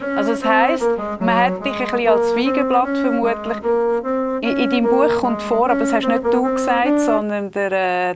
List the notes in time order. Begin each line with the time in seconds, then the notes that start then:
0.00 C#4
0.40 C4
0.79 A#3
0.97 G#3
1.19 F#3
1.59 G#3
2.04 A#3
2.43 C4
2.82 C#4
3.21 G#3
3.62 A#3
4.02 C4
4.41 C#4
4.82 A#3
5.21 G#3
5.65 C#4
6.01 C4
6.23 A#3
6.42 C4
6.82 D4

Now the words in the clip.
Also das heisst, man hat dich ein bisschen als Feigenblatt vermutlich. In, in deinem Buch kommt vor, aber das hast nicht du gesagt, sondern der, äh,